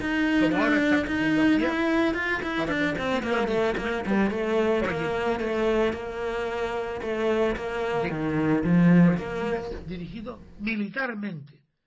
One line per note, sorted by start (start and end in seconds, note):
0.00 0.51 D#4
0.51 1.05 D4
1.07 1.60 D#4
1.60 2.14 E4
2.14 2.41 F4
2.42 2.67 E4
2.67 2.94 D4
2.98 3.22 C4
3.22 3.47 A#3
3.47 3.74 A3
3.77 4.04 A#3
4.06 4.30 G3
4.30 4.84 A3
4.85 5.39 A#3
5.39 5.92 A3
5.92 7.00 A#3
7.01 7.55 A3
7.56 8.09 A#3
8.09 8.63 D#3
8.63 9.17 F3
9.17 9.71 A#3